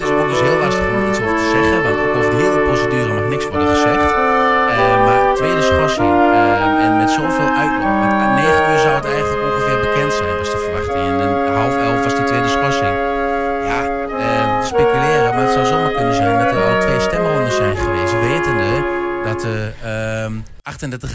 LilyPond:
<<
  \new Staff \with { instrumentName = "flute" } { \time 4/4 \tempo 4 = 98 d''2 cis''4 d''4~ | d''4.~ d''16 fis''2 g''16~ | g''8. dis''4 f''4 g''4 gis''16~ | gis''8. g''2 dis''4~ dis''16~ |
dis''4.~ dis''16 f''2~ f''16~ | f''2. gis''4 | fis''2 f''4 dis''4~ | dis''4 cis''2. | }
  \new Staff \with { instrumentName = "oboe" } { \time 4/4 a'1~ | a'4.~ a'16 d''2~ d''16~ | d''8. c''4 ais'2 c''16~ | c''8. cis''2 c''4~ c''16~ |
c''4.~ c''16 cis''2~ cis''16~ | cis''2. dis''4 | cis''4 dis''4. cis''4. | c''4 gis'2. | }
  \new Staff \with { instrumentName = "clarinet" } { \time 4/4 fis'2 e'4 fis'4~ | fis'4.~ fis'16 a'2 g'16~ | g'4.~ g'16 f'4 dis'4~ dis'16~ | dis'4.~ dis'16 ais'4 gis'4~ gis'16~ |
gis'1~ | gis'1 | ais'4 gis'4. ais'16 b'16 ais'4 | gis'8 fis'8 f'2. | }
  \new Staff \with { instrumentName = "bassoon" } { \time 4/4 d8 e8 fis8 g8 a4 d4~ | d4.~ d16 d'4 c'4 b16~ | b8. c'4 d'4 dis'4 c'16~ | c'8. g4 dis4 gis4~ gis16~ |
gis4.~ gis16 cis'2~ cis'16~ | cis'2. c'4 | ais4 c'4 cis'4 fis4 | gis4 cis2. | }
>>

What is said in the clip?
is ook dus heel lastig om er iets over te zeggen. Want ook over de hele procedure mag niks worden gezegd. Uh, maar tweede schorsing. Uh, en met zoveel uitloop. Want aan negen uur zou het eigenlijk ongeveer bekend zijn, was de verwachting. En, en half elf was die tweede schorsing. Ja, uh, te speculeren. Maar het zou zomaar kunnen zijn dat er al twee stemrondes zijn geweest. Wetende dat er 38